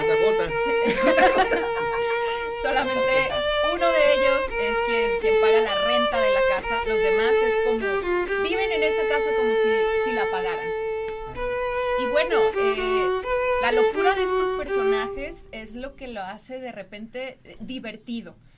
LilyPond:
\new Staff \with { instrumentName = "violin" } { \time 4/4 \tempo 4 = 127 a'4 ais'4 c''4 ais'4~ | ais'2 c''4 d''4 | c''4. ais'4. a'4 | d''4 c''4 ais'8 a'4.~ |
a'8 g'8 f'8 g'8 a'2~ | a'1 | b'2 a'8 g'8 fis'4 | b'4 a'8 g'8 fis'4 g'4 | }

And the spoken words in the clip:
El JJ. Solamente uno de ellos es quien, quien paga la renta de la casa. Los demás es como viven en esa casa como si, si la pagaran. Y bueno, eh, la locura de estos personajes es lo que lo hace de repente eh, divertido.